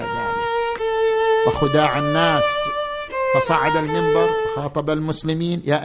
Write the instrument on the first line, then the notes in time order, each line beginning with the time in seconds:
violin
0.00 A#4
0.78 A4
1.55 D5
3.11 C5
3.45 A#4
3.87 A4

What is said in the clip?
ذلك. وخداع الناس. فصعد المنبر وخاطب المسلمين يا